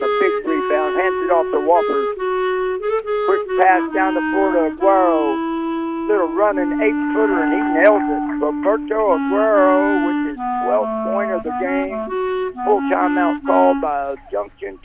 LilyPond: \new Staff \with { instrumentName = "clarinet" } { \time 4/4 \tempo 4 = 139 gis'4 fis'2. | gis'4 fis'4. gis'16 a'16 gis'4 | fis'8 e'8 dis'2 e'4~ | e'2. d'4~ |
d'1~ | d'4 cis'4 d'2 | b4 a4. b8 cis'8 a8 | fis'4 b8 cis'8 d'4 cis'4 | }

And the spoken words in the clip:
a big rebound, hands it off to Wofford. Quick pass down the floor to Aguero. Little running eight footer, and he nails it. Roberto Aguero which is 12th point of the game. Full timeout called by Junction